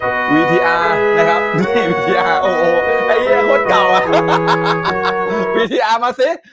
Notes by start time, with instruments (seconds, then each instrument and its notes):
0.00 tuba B3, trombone F#4, horn B4, trumpet D#5
0.80 tuba G#3, trombone G#4, trumpet E5
1.60 tuba A#3, trombone F#4, horn C#5, trumpet F#5
2.41 tuba B3, horn B4, trumpet D#5
2.84 tuba A#3
3.24 tuba G#3, trombone E4, trumpet E5
3.65 tuba F#3, trombone F#4, trumpet D#5
4.04 tuba E3, trombone G#4, trumpet C#5
4.86 tuba F#3, trombone F#4, horn A#4
5.29 trombone E4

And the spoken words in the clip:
VTR นะครับนี่ VTR โอ้โห ไอ้เหี้ยโคตรเก่าอะ VTR มาสิ